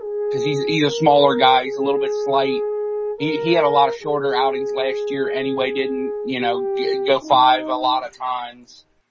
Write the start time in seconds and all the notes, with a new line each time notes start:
0.00 G#4
0.82 A#4
1.62 G#4
3.18 A#4
4.01 G#4
6.37 G4
7.21 D#4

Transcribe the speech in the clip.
because he's he's a smaller guy. He's a little bit slight. He he had a lot of shorter outings last year anyway. Didn't you know go five a lot of times.